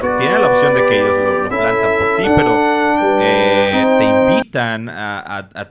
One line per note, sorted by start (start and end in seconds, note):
0.00 1.49 B3
0.00 0.74 F#4
0.00 1.49 B4
0.00 1.50 D5
0.74 1.48 G4
1.49 2.24 C#4
1.49 2.22 E4
1.49 2.98 A4
1.49 2.23 E5
2.22 3.70 D4
2.22 3.00 D4
2.22 2.97 F#5
2.97 3.72 G3
2.97 3.72 B4
2.97 4.42 G5
3.71 4.42 C4
3.71 4.42 D#4
3.71 4.42 C5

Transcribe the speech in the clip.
Tienen la opción de que ellos lo, plantan por ti, pero eh, te invitan a, a-